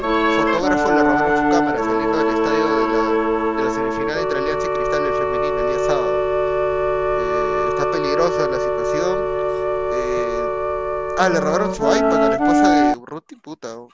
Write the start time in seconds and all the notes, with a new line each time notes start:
0.00 A3 E4 C#5
0.46 C5
0.58 D3 D4 A4 F#5
1.76 A3 E4 C#5
4.11 D3 F#4 D5
11.19 F#3
11.76 A3 C#4 E5
12.36 D4 F#5